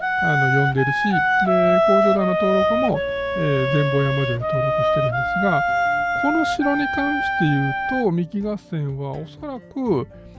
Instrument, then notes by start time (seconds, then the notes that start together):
clarinet
0.00 F#5
0.75 G#5
1.11 F#5
1.46 E5
2.17 D#5
2.92 C#5
4.40 D#5
5.11 F5
6.59 G5